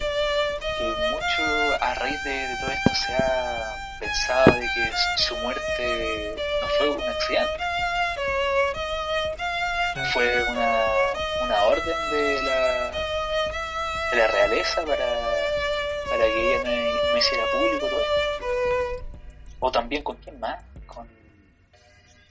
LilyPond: \new Staff \with { instrumentName = "violin" } { \time 4/4 \tempo 4 = 101 d''4 dis''4 f''4 g''4~ | g''2~ g''8. gis''4 g''16~ | g''16 f''8 dis''2 d''4 dis''16~ | dis''8. f''4 cis''4 dis''4 f''16~ |
f''8. fis''4 cis''4 dis''4 e''16~ | e''4.~ e''16 dis''4 e''4~ e''16~ | e''4 d''2 cis''4 | d''4 cis''4 d''4 b'4 | }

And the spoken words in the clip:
Que mucho a raíz de, todo esto se ha pensado de que su muerte no fue un accidente. Fue una, una orden de la, de la realeza para, para que ella no, no hiciera público todo esto. O también con quién más,